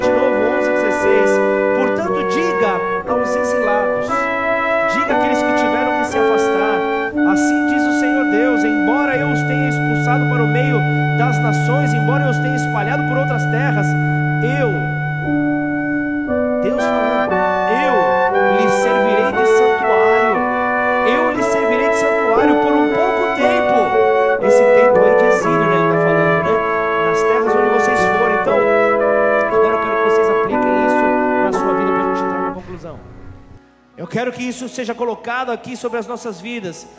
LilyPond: <<
  \new Staff \with { instrumentName = "trumpet" } { \time 4/4 \tempo 4 = 59 b'2 cis''4 d''4 | e''4 fis''4 g''4 fis''4~ | fis''1~ | fis''1~ |
fis''8 g''8 a''4 g''4 fis''8 e''8 | d''4 e''4 fis''2 | e''8 d''8 cis''8 d''8 cis''4 d''4 | e''8 d''8 cis''4 b'4 a'4 | }
  \new Staff \with { instrumentName = "horn" } { \time 4/4 fis'4 b'4 ais'4 b'4 | a'1~ | a'1~ | a'1 |
d''4. c''8 b'4 a'4 | b'4 a'2 d''8 cis''8 | b'8 a'8 gis'4 a'2 | b'4 a'4 fis'2 | }
  \new Staff \with { instrumentName = "trombone" } { \time 4/4 d'2 fis'2 | e'4 d'4 cis'4 d'4~ | d'1~ | d'1~ |
d'8 e'8 fis'4. e'8 fis'4~ | fis'4 e'4 d'8 e'8 fis'4 | b4 e'2 fis'4 | e'2 d'4 cis'4 | }
  \new Staff \with { instrumentName = "tuba" } { \time 4/4 b4 g4 fis4 b4 | cis'4 b4 a4 d'4~ | d'4 d2.~ | d2. d'4 |
b4 fis4 g4 a4 | b4 cis'4 d'8 cis'8 b8 a8 | gis8 fis8 e4 a4 gis8 fis8 | gis4 a4 b4 fis4 | }
>>